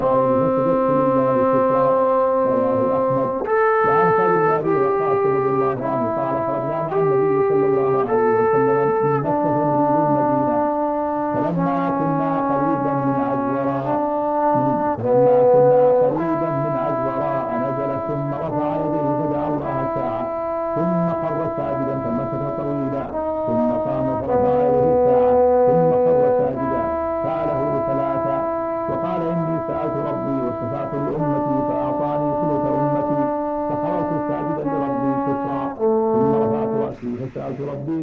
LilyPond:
\new Staff \with { instrumentName = "trombone" } { \time 4/4 \tempo 4 = 52 c'2. a'4 | g'4 e'4 g'4 a'4 | d'2 cis'2 | d'4 b4 e'2 |
d'4 e'2. | dis'4 b2 e'4~ | e'2. d'4~ | d'2 cis'4 a4 | }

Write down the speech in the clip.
عليه فسجدت لله شكرا. رواه أحمد. وعن سعد بن أبي وقاص رضي الله عنه قال خرجنا مع النبي صلى الله عليه وسلم من مكة نريد المدينة فلما كنا قريبا من عزوراء من فلما كنا قريبا من عزوراء نزل ثم رفع يديه فدعا الله ساعة ثم خر ساجدا فمكث طويلا. ثم قام فرفع يديه ساعة ثم خر ساجدا فعله ثلاثا وقال إني سألت ربي وشفعت لأمتي فأعطاني ثلث أمتي فخررت ساجدا لربي شكرا. ثم رفعت رأسي فسألت ربي